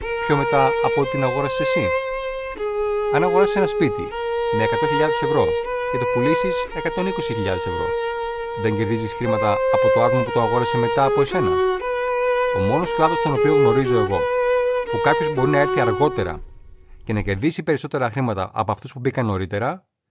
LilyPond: \new Staff \with { instrumentName = "violin" } { \time 4/4 \tempo 4 = 117 ais'2 c''2~ | c''4 gis'2. | ais'2. b'4~ | b'4 ais'2.~ |
ais'2 c''2 | ais'4. gis'8 fis'4 b'4~ | b'4 ais'4 gis'4 fis'8 b'8~ | b'4 ais'4 fis'2 | }